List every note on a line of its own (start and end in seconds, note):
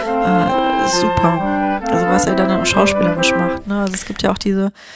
0.00 0.44 A3
0.00 0.25 C4
0.00 0.47 F5
0.06 1.60 C5
0.25 0.48 D4
0.47 0.91 C4
0.47 0.91 E4
0.47 0.91 G5
0.91 1.36 F3
0.91 1.13 F4
0.91 1.35 A5
1.16 1.38 E4
1.35 1.81 G3
1.35 1.78 D4
1.35 1.79 G5
1.60 1.80 B4
1.78 2.03 A3
1.78 2.01 C4
1.78 2.24 A4
1.78 2.25 F5
2.04 2.25 B3
2.04 2.26 D4
2.25 2.69 C4
2.25 2.60 E4
2.25 2.49 G4
2.25 2.70 E5
2.49 2.94 C5
2.60 2.71 F4
2.72 3.14 G3
2.72 2.94 G4
2.72 3.15 D5
2.94 3.16 D4
2.94 3.16 B4
3.14 3.59 C4
3.14 3.61 E4
3.14 3.61 G4
3.14 3.59 C5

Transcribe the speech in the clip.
äh, ist super. Also was er dann auch schauspielerisch macht. Ne? Also es gibt ja auch diese,